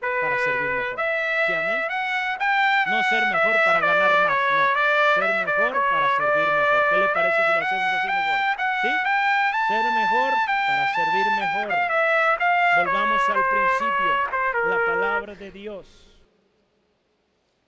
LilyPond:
\new Staff \with { instrumentName = "trumpet" } { \time 4/4 \tempo 4 = 126 b'2 e''2 | fis''4 g''4 fis''4 e''4 | d''4 cis''4 d''4 e''8 d''8 | cis''4 d''2 e''4 |
fis''4 g''4 fis''4 g''4 | a''2 g''4 a''4 | g''8 f''8 e''4 f''4 cis''4 | c''4 cis''4 c''8 ais'4. | }